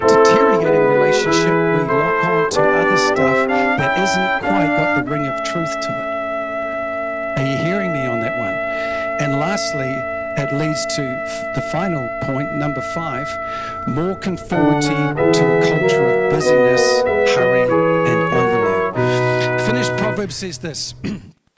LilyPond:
<<
  \new Staff \with { instrumentName = "trumpet" } { \time 4/4 \tempo 4 = 95 a'4 b'2 c''4 | d''4 e''8 f''8 g''4 f''4 | e''1~ | e''1~ |
e''1~ | e''2. fis''4 | e''2 dis''4 e''8 dis''8 | cis''2 b'2 | }
  \new Staff \with { instrumentName = "horn" } { \time 4/4 e'4. fis'8 gis'4 a'4 | g'2 a'2~ | a'1~ | a'1~ |
a'1~ | a'1 | gis'4 fis'2 b'4~ | b'4 ais'4 fis'2 | }
  \new Staff \with { instrumentName = "trombone" } { \time 4/4 c'4 b4 e'2 | d'4 c'8 d'8 e'4 d'4 | cis'1~ | cis'1~ |
cis'1~ | cis'2. d'8 cis'8 | b4 ais4 b2 | gis'4 fis'8 e'8 dis'2 | }
  \new Staff \with { instrumentName = "tuba" } { \time 4/4 a4 gis4 e4 a4 | b4 c'4 cis'4 d'4 | a1~ | a1~ |
a1~ | a2. d4 | e4 fis4 b8 ais8 gis8 fis8 | e4 fis4 b,2 | }
>>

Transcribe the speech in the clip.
deteriorating relationship, we lock on to other stuff that isn't quite got the ring of truth to it. Are you hearing me on that one? And lastly, it leads to the final point, number five more conformity to a culture of busyness, hurry, and overload. Finnish Proverbs says this